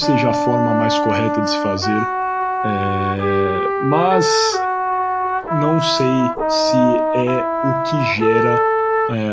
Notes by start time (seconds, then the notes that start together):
0.00 D4
1.81 F#4
3.19 G4
4.10 A4
4.52 F#4
5.46 E4
6.39 D#4
7.26 E4
8.20 A4